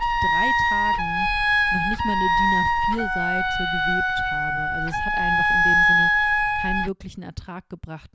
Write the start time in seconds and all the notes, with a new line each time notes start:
0.00 A#5
0.98 G#5
1.98 A#5
2.97 F#5
4.91 G#5